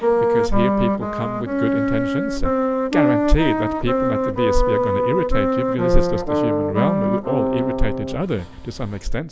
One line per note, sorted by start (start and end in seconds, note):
0.00 0.48 A#3
0.50 0.98 G3
0.99 1.44 G#3
1.44 2.40 C#4
2.43 2.90 C4
2.90 3.36 D4
3.36 3.84 D#4
3.86 4.34 C4
4.35 5.29 B3
5.29 5.77 C4
5.78 6.25 F3
6.25 6.73 D3
6.73 7.21 G3
7.22 8.18 C3